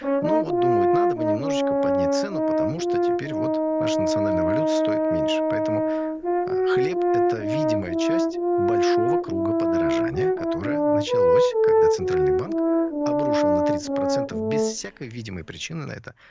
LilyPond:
\new Staff \with { instrumentName = "horn" } { \time 4/4 \tempo 4 = 130 cis'8 dis'8 f'4. dis'8 cis'4~ | cis'4 dis'4 f'4 dis'4~ | dis'1~ | dis'4. f'8 fis'4 f'4 |
dis'4 e'4 f'2 | e'2 fis'8 e'8 d'4 | b'4 a'4 fis'4 e'4 | d'2 cis'4 a4 | }